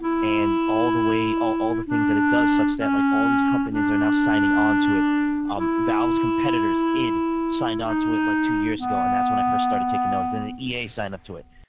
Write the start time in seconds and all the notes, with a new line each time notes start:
0.00 E4
1.86 D4
2.77 C#4
3.71 D4
5.56 E4
7.84 D#4
8.77 B3